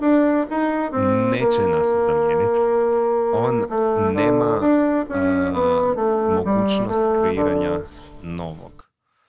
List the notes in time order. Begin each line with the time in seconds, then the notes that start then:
0.00 D4
0.50 D#4
0.91 C4
1.39 A#3
3.69 A3
4.12 D3
4.59 D4
5.08 C#4
5.53 B3
5.95 A3
6.44 G3
6.87 A3
7.34 D3